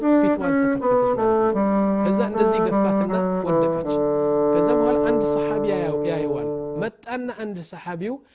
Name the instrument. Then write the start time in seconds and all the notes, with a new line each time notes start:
bassoon
0.00 D4
0.39 C#4
0.80 B3
1.15 A3
1.53 G3
2.33 A3
2.69 G3
3.07 F#3
3.45 E3
3.83 D3